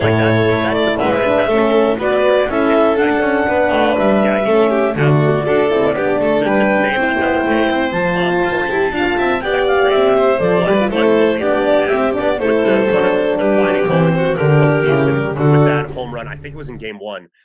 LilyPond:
<<
  \new Staff \with { instrumentName = "clarinet" } { \time 4/4 \tempo 4 = 121 cis''4. d''8 e''2 | d''4 e''4 fis''2 | e''2 d''2~ | d''4 g''2. |
a''2. g''8 f''8 | e''4 d''4 c''4 d''4 | e''8 d''8 c''2 b'4 | c''4 ais'2 a'4 | }
  \new Staff \with { instrumentName = "violin" } { \time 4/4 a'2 b'4 a'4 | b'4 a'2 b'4~ | b'4 a'8 g'8 fis'4 a'4 | g'8 a'8 b'4 c''2~ |
c''2 f''8 e''8 d''4~ | d''8 c''4 b'8 a'4 g'4~ | g'4 a'2 g'4~ | g'8 fis'8 g'2 fis'4 | }
  \new Staff \with { instrumentName = "horn" } { \time 4/4 e'2~ e'8 d'8 cis'4 | fis'4 e'4 d'2~ | d'4 cis'4 a4 fis'8 e'8 | d'2 e'2 |
f'4. g'8 f'4 g'4~ | g'4 a'8 g'16 f'16 e'4 d'4 | c'8 d'8 e'4 d'2 | c'4 d'4 e'8 g8 d'4 | }
  \new Staff \with { instrumentName = "double bass" } { \time 4/4 a,4 a4 gis4 a4 | b4 cis'4 d'8 cis'8 b8 a8 | g4 a4 d4 d'8 c'8 | b8 a8 g4 c'8 b8 a8 c'8 |
f4 f'8 e'8 d'8 c'8 b4 | c'4 f8 g8 a4 b4 | c'8 b8 a8 g8 fis4 g8 fis8 | e4 d4 cis4 d4 | }
>>